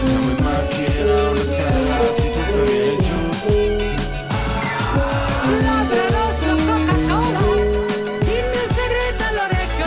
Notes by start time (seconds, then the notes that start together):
0.00 C4
0.48 C#4
0.98 G#3
1.46 C#4
1.71 C4
1.96 A#3
2.47 G#3
2.95 F#3
3.42 G#3
3.91 C#3
4.93 C#4
5.41 C4
5.88 A#3
6.41 D#4
6.87 D#3
7.39 G#3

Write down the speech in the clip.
Siamo in macchina, una stella si tuffa e viene giù. Labbra rosso Coca-Cola Dimmi un segreto all'orecchio